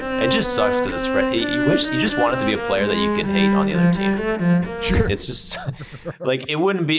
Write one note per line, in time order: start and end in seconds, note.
0.00 0.42 C4
0.42 0.88 B3
0.90 1.37 C4
1.40 1.84 D4
1.84 2.07 D#4
2.09 2.30 D4
2.30 2.53 C4
2.53 2.77 A#3
2.79 3.23 G#3
3.23 3.70 G3
3.73 3.95 F3
3.95 4.17 G3
4.17 4.39 A3
4.39 4.62 F3
4.65 5.12 A#3